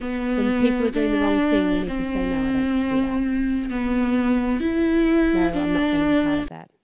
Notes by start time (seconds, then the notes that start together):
0.00 B3
0.93 D4
1.87 C4
3.70 B3
4.60 E4
5.53 D4